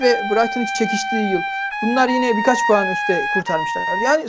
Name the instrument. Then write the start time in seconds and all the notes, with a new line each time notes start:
trumpet
0.00 G5
1.71 G#5
2.06 A#5
2.72 G#5
3.45 A#5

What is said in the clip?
ve Brighton'ın çekiştiği yıl. Bunlar yine birkaç puan üstte kurtarmışlar. Yani